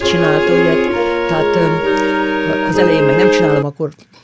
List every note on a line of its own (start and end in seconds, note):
0.00 0.45 C#4
0.00 1.82 F4
0.00 0.90 G#4
0.00 2.72 C#5
0.45 0.91 C4
0.91 1.36 A#3
0.91 2.73 A#4
1.36 1.81 G#3
1.81 2.72 G3
1.81 3.62 D#4
2.73 3.62 G#3
2.73 3.62 G#4
2.73 3.62 C5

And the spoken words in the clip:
csinálta, ugye, tehát ha az elején meg nem csinálom, akkor